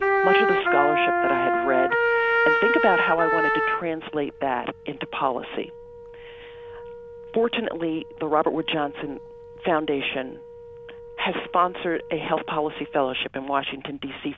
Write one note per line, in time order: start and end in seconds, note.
0.00 0.63 G4
0.64 1.89 F4
1.89 3.16 A#4
3.18 3.81 A4
3.81 13.26 A#4